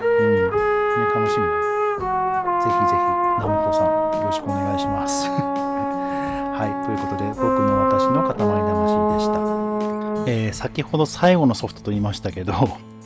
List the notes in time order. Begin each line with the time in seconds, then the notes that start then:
0.00 A#4
0.51 G#4
1.99 F#4
2.44 F4
3.45 D#4
4.42 C#4
7.36 C4
8.35 G#3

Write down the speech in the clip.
うん。ね、楽しみだな。ぜひぜひ、ナムコさん、よろしくお願いします。はい。ということで、僕の私の塊魂でした。えー、先ほど最後のソフトと言いましたけど、